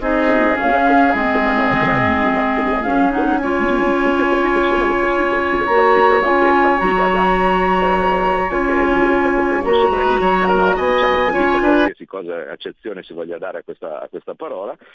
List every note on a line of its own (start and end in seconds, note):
0.00 0.57 C4
0.00 0.55 D#4
0.00 3.41 G#4
0.00 0.58 D#5
0.55 1.11 C#4
0.55 1.15 F5
0.62 1.14 C#4
1.14 2.84 G#3
1.14 2.84 C4
1.14 2.83 D#5
2.83 3.11 C#4
2.83 5.68 C#4
2.83 3.11 F5
3.11 3.39 D#4
3.11 3.37 F#5
3.37 5.69 F4
3.37 9.91 C#5
3.37 5.64 G#5
5.65 6.23 A#3
5.65 6.24 F#4
5.65 6.21 A#5
6.23 6.80 C#4
6.23 6.77 F4
6.23 6.79 G#5
6.77 8.50 F#3
6.77 8.47 F#4
6.77 8.49 A#5
8.49 9.63 C#4
8.49 9.63 F4
8.49 9.62 G#5
9.64 9.90 A#3
9.64 11.31 F#4
9.64 10.77 A#5
9.90 10.18 G#3
9.90 10.20 B4
10.20 10.76 F#3
10.20 10.48 C#5
10.48 10.75 A#4
10.75 11.31 B3
10.75 11.32 D#5
10.75 11.88 G#5
11.31 11.59 C#4
11.31 11.87 F4
11.31 11.62 C#5
11.61 11.88 D4
11.61 11.88 B4